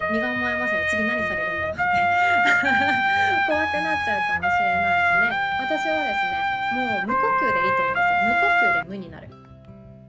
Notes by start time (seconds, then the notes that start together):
0.00 D#5
1.77 F5
2.64 G5
3.50 G#5
4.42 F5
5.30 G5
7.08 C5
7.94 F5